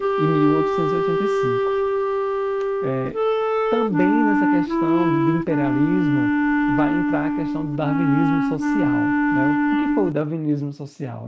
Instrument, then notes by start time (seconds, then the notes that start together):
clarinet
0.00 G4
3.12 A4
3.90 D4
4.66 E4
5.45 D4
7.79 C#4
8.57 D4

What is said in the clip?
e 1885. É, também nessa questão de imperialismo vai entrar a questão do darwinismo social. Né? O que foi o darwinismo social?